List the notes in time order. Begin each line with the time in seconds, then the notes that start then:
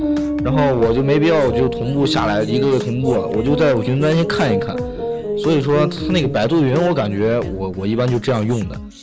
0.00 D4
0.48 C4
0.76 A#3
1.01 G#3
1.50 A#3
1.98 D#3
2.47 G#3
3.02 A#3
3.47 B3
3.98 F#3
4.22 G#3
4.47 A#3
4.71 B3
4.97 A#3
5.22 G#3
5.45 F#3
5.74 F3
5.97 D#3
6.22 C#3
6.71 F#3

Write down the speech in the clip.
然后我就没必要就同步下来一个个同步，我就在云端先看一看。所以说，它那个百度云，我感觉我我一般就这样用的。